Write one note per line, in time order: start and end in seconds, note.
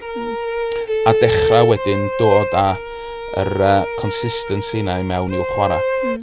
0.00 0.87 A#4
0.87 1.75 A4
1.75 2.63 C5
2.64 5.28 A#4
5.28 6.16 C5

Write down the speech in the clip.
Mm. A dechrau wedyn dod â yr uh, consistency yna i mewn i'w chwarae. Mm.